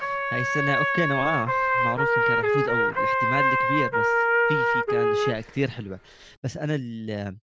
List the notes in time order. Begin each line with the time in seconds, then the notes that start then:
0.00 C#5
1.47 C5
1.97 A#4
2.43 G#4
2.67 A#4
2.95 C5
3.92 A#4
4.87 G#4